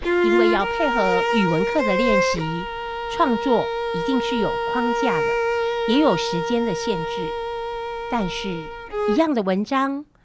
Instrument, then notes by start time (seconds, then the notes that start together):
violin
0.04 F4
0.60 A#4
1.77 C5
2.39 A#4
8.89 G#4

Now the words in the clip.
因为要配合语文课的练习，创作一定是有框架的，也有时间的限制。但是，一样的文章，